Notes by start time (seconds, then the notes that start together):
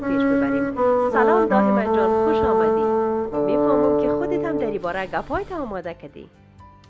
0.00 C#4
0.75 B3
1.10 A3
1.49 G3
1.83 A3
3.31 D3